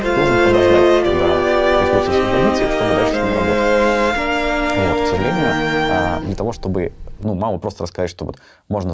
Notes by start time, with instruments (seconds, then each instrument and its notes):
0.00 cello A3, viola F4, violin C5 F5
0.53 violin D#5
1.03 cello B3, violin G4 D5
2.06 cello C4, viola D#4, violin D#5
2.63 cello A#3
3.11 cello G#3, violin C5 F5
4.15 cello A#3, viola D4, violin A#4
5.17 cello D#3, viola A#3, violin G5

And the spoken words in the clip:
должен подождать, когда ресурс освободится, чтобы дальше с ним работать. Вот, и, к сожалению, э, для того, чтобы ну, мало просто рассказать, что вот можно